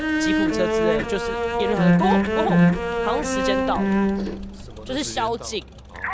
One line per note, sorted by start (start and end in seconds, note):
0.00 0.49 D#4
0.49 0.99 A3
1.01 1.76 A#3
1.76 2.00 F3
2.00 2.24 G3
2.25 2.49 A3
2.49 2.73 F3
2.73 3.23 A#3
3.23 3.72 C4
3.75 4.25 G3